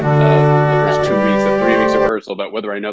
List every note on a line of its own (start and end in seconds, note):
0.00 1.06 D3
0.00 1.06 F#4
0.00 1.05 A4
0.00 2.09 D5
1.06 1.59 G3
1.06 2.09 G4
1.06 1.58 B4
1.58 2.09 A3
1.58 2.09 C5